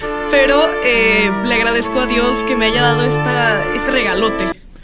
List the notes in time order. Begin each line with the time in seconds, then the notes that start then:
0.00 D4 F4 A4 D5
0.90 G3 E4 A#4
1.79 A3 A4 C#5
2.71 D3 F4 D5
3.61 D4
4.08 C4 E4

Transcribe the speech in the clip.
pero eh, le agradezco a Dios que me haya dado esta, este regalote.